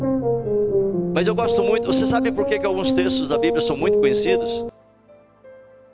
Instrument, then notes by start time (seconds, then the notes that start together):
tuba
0.00 C4
0.22 A#3
0.44 G#3
0.70 G3
0.92 F3
1.42 A#3
1.87 C4
2.37 C#4
2.81 C4
3.30 A#3
3.81 G#3
4.25 A#3